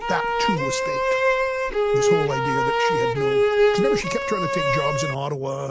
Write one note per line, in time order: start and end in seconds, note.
0.00 0.57 A#4
0.57 1.71 C5
1.72 2.29 G#4
2.29 3.15 A#4
3.15 4.00 G#4
4.03 5.15 C#5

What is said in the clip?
that too was faked this whole idea that she had no, because remember she kept trying to take jobs in Ottawa